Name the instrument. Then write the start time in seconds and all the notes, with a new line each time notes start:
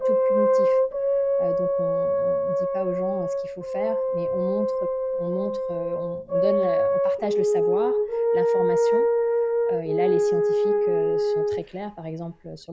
horn
0.00 C5
0.91 C#5
3.59 C5
6.28 C#5
7.18 G#4
8.08 A#4
9.85 G#4